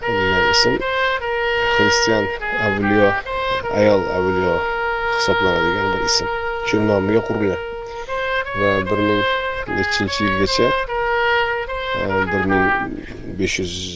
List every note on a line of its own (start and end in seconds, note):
0.01 0.80 A#4
0.80 1.20 C5
1.20 2.40 A#4
2.40 2.80 G#4
2.81 3.21 G4
3.25 3.63 C5
3.63 8.06 A#4
8.07 8.44 C5
8.44 8.85 C#5
8.85 9.66 C5
9.66 10.06 G#4
10.06 10.46 C#5
10.46 10.87 C5
10.87 11.67 A#4
11.67 12.07 C5
12.08 12.25 A#4
12.25 12.46 G#4
12.48 12.89 G4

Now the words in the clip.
degan ism e, xristian avliyo ayol avliyo hisoblanadigan bir ism. Shu nomiga qurilgan. Va bir ming nechinchi yilgacha bir ming besh yuz